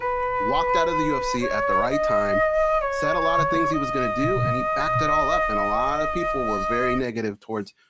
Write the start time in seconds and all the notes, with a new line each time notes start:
0.00 B4
1.40 C#5
1.88 D#5
2.81 C#5
3.72 D#5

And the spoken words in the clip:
walked out of the UFC at the right time, said a lot of things he was going to do, and he backed it all up. And a lot of people were very negative towards